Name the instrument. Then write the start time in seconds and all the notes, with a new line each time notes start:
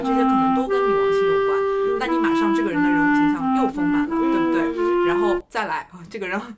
clarinet
0.00 C4
0.66 G4
2.05 E4
2.70 D4
3.37 C4
3.73 D4
4.07 E4
4.74 F4